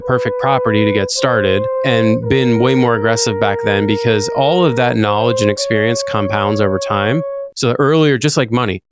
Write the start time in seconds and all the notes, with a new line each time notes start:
0.00 B4
1.15 C5
2.22 A#4
5.01 C5
5.56 C#5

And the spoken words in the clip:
perfect property to get started and been way more aggressive back then because all of that knowledge and experience compounds over time. So the earlier, just like money.